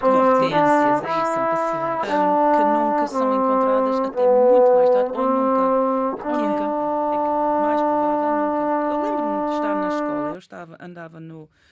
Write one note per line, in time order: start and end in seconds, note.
0.00 0.50 C4
0.50 1.02 D4
1.03 2.06 E4
2.07 3.10 D4
3.10 4.12 C4
4.12 5.13 B3
5.13 6.16 C4
6.23 10.35 D4